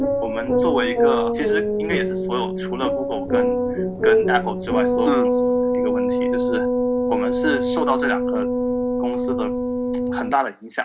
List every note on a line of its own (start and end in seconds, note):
0.00 0.47 C#4
0.48 0.95 B3
0.95 1.41 A#3
1.41 1.88 G#3
1.88 2.82 F#3
2.82 3.29 C#4
3.30 3.75 B3
3.75 3.98 F#3
4.00 4.22 A3
4.22 4.69 F#3
4.69 10.32 B3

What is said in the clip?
我们作为一个，其实应该也是所有除了 Google 跟 跟 Apple 之外所有公司的一个问题，就是 我们是受到这两个公司的很大的影响。